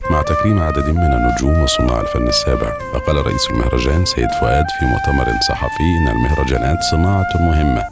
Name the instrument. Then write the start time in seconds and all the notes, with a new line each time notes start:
flute
0.02 C5
0.23 D5
0.46 D#5
0.95 F5
1.42 D#5
1.86 D5
2.79 C5
4.19 F5
4.64 G5
5.57 A5
6.51 F5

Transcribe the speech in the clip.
مع تكريم عدد من النجوم وصناع الفن السابع. وقال رئيس المهرجان سيد فؤاد في مؤتمر صحفي إن المهرجانات صناعة مهمة